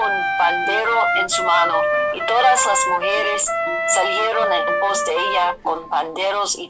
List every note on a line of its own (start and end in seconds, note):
0.00 0.84 G5
0.84 1.27 F5
1.30 1.71 E5
1.71 2.14 D5
2.19 2.37 E5
2.37 2.56 D5
2.56 2.99 C5
3.00 3.44 D5
3.46 4.32 E5
4.32 5.15 D5
5.15 5.58 C5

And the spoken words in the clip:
un pandero en su mano y todas las mujeres salieron en pos de ella con panderos y